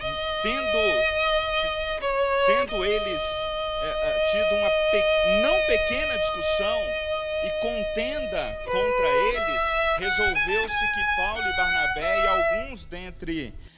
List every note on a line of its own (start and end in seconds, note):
0.00 2.00 D#5
2.00 2.67 C#5
2.68 8.67 D#5
8.67 9.33 B4
9.34 10.01 E5
10.02 10.35 F#5
10.35 10.48 G#5
10.48 10.65 A5
10.67 11.34 G#5
11.35 12.01 F#5
12.01 12.68 E5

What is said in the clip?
tendo, tendo eles é, tido uma pe, não pequena discussão e contenda contra eles, resolveu-se que Paulo e Barnabé e alguns dentre